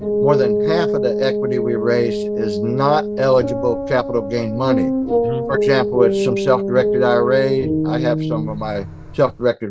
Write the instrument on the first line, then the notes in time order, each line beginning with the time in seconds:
tuba
0.00 G#3
3.40 C#4
4.64 C4
5.09 A#3
5.50 G#3
5.94 G3
6.75 G#3
7.61 D#3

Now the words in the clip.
more than half of the equity we raised is not eligible capital gain money. Mm-hmm. For example, it's some self directed IRAs. I have some of my self directed